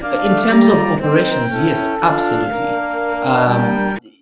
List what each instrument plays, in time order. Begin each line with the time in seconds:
0.00 cello A#3, horn D4, saxophone D5, clarinet F5
0.24 cello A3
0.47 cello G3, horn G4, clarinet A#5
0.72 horn F4
0.97 cello C4, horn D#4, saxophone C5, clarinet G5
1.26 saxophone A#4
1.49 cello C#4, horn E4, saxophone A4
1.99 cello D4, horn F4, clarinet F5
2.49 cello A#3, horn D4, saxophone A#4
3.46 cello G3, clarinet G5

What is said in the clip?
in terms of operations, yes, absolutely. Um,